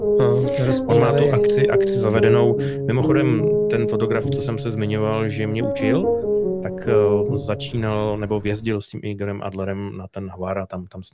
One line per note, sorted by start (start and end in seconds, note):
0.00 0.42 G#3
0.43 0.64 C#4
0.67 0.87 C4
0.87 1.29 A#3
1.30 1.71 G#3
1.71 2.13 G3
2.14 2.56 G#3
2.56 2.98 C#3
2.99 3.38 D#3
3.38 4.21 G#3
4.23 5.59 C#3
5.59 5.79 C#4
5.79 6.00 C4
6.02 6.22 A#3
6.22 6.42 G#3
6.42 6.84 F#3
6.85 7.27 G#3
7.28 7.70 C#3